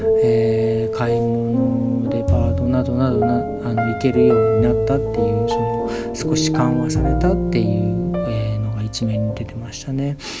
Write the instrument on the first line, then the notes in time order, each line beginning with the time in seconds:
tuba
0.00 A3
1.03 A#3
1.53 C4
2.05 C#4
3.08 G#3
4.12 A3
5.14 A#3
6.21 D#3
7.20 F3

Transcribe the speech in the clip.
えー、買い物デパートなどなどなあの行けるようになったっていうその少し緩和されたっていう、えー、のが一面に出てましたね。